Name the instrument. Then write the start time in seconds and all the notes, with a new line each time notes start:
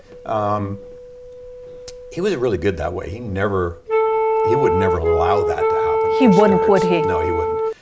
saxophone
0.00 B4
3.87 A4
4.99 G#4
5.56 A4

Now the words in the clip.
Um, he was really good that way. He never, he would never allow that to happen. He wouldn't, would he? No, he wouldn't.